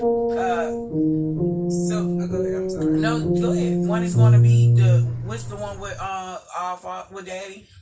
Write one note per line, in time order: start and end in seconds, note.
0.00 0.90 A#3
0.90 1.36 D#3
1.38 2.30 F3
2.30 2.76 F#3
2.76 3.22 D#3
3.24 4.14 F3
4.14 5.06 A#2